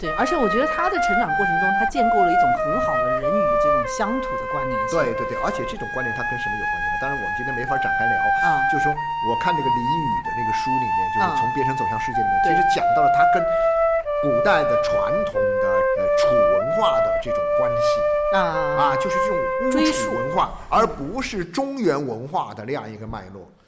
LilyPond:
\new Staff \with { instrumentName = "flute" } { \time 4/4 \tempo 4 = 94 dis''4. f''8 g''4 f''4 | dis''4 d''4 c''2~ | c''4 gis''2. | g''2 ais''2 |
a''2. g''4 | f''4 e''4 d''2 | c''4 d''4 e''4 d''4~ | d''4 c''2. | }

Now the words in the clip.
对，而且我觉得他的成长过程中，他建构了一种很好的人与这种乡土的关联性。对对对，而且这种关联它跟什么有关系呢？当然，我们今天没法展开聊啊就是说，我看这个李宇的那个书里面，就是啊从编程走向世界里面，其实讲到了他跟古代的传统的呃楚文化的这种关系啊。啊，就是这种巫楚文化，而不是中原文化的那样一个脉络。